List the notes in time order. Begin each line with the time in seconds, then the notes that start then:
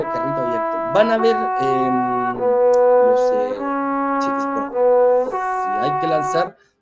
0.00 E4
1.17 F#4
2.37 B3
3.55 C#4
4.71 B3
5.31 F#4